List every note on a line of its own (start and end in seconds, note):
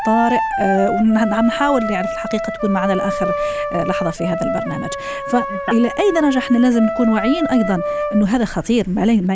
0.00 0.51 A5
0.51 0.77 G5
0.77 1.03 F5
1.08 2.58 E5
2.58 4.13 D5
4.17 4.65 E5
4.65 6.72 C#5
6.72 7.75 E5
7.75 8.27 D5